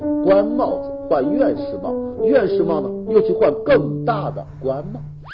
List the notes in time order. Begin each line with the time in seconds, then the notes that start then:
0.00 D4
0.65 C#4
1.22 D4
1.55 C#4
1.85 B3
2.18 A3
2.47 G3
3.06 A3
3.67 D3